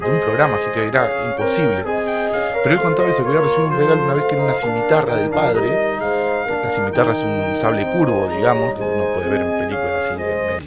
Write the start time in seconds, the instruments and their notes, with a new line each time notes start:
0.00 tuba G#3, trombone G#4, horn C5, trumpet D#5
0.92 tuba C#4, horn C#5, trumpet F5
1.37 tuba C4, trombone A#4, trumpet G5
1.60 tuba A#3
1.84 tuba C4, trombone G#4, horn D#5, trumpet G#5
2.06 trumpet G5
2.32 tuba C#4, trumpet F5
2.53 trombone A#4, horn C#5
2.75 tuba A3, trombone F4, horn C5
2.98 trumpet D#5
3.24 tuba A#3, horn A#4, trumpet C#5
3.68 tuba F3, horn A4, trumpet C5
4.13 tuba A3, horn C5, trumpet F5
4.37 trombone D#4
4.60 tuba A#3, trombone D4, horn A#4
5.07 tuba D#3, trombone D#4, trumpet G5
5.30 tuba F3, trombone D4, trumpet F5
5.53 tuba G3, trombone D#4, trumpet D#5
5.99 tuba G#3, horn C5, trumpet F5
6.45 tuba A#3, trombone D4, horn A#4
6.90 tuba D#3, trombone D#4, trumpet G5
7.37 tuba D#4
7.63 tuba D4
7.81 tuba C4, horn C5
8.05 tuba A#3, trumpet G#5
8.29 tuba G#3, horn C#5, trumpet A#5
8.52 tuba G3
8.76 tuba G#3, horn C5, trumpet G#5
9.21 tuba C4, trombone G#4, horn D#5
9.68 tuba C#4, horn C#5, trumpet F5
10.14 tuba G#3, horn C5, trumpet D#5